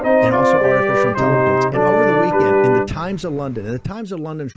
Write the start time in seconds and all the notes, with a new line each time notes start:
0.00 C4 D#4 C5 D#5
0.31 F4 D5
0.59 G3 G4
0.86 B4
1.14 C3 D#4 G4 C5
1.72 F#3 D4 A4 D5
2.31 G3 G4 B4